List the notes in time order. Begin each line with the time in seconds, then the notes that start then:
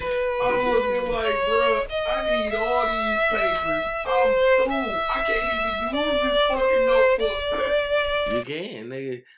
0.00 B4
1.23 C#5
1.89 D#5
2.50 E5
4.06 C5
4.70 E5
5.93 D5
6.56 C5
7.19 D5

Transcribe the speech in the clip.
I'm looking like, bruh, I need all these papers. I'm through. I can't even use this fucking notebook. You can, nigga.